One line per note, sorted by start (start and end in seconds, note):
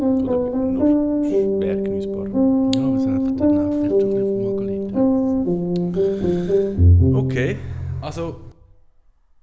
0.00 0.26 C4
0.26 0.52 B3
0.52 0.78 C4
0.79 1.30 D4
1.30 2.33 G3
2.33 3.36 C4
3.39 3.89 D4
3.89 4.92 G3
4.94 5.45 C4
5.45 5.95 F3
5.95 6.20 G3
6.22 6.47 F3
6.47 6.73 G3
6.76 6.99 F2
6.99 7.51 C3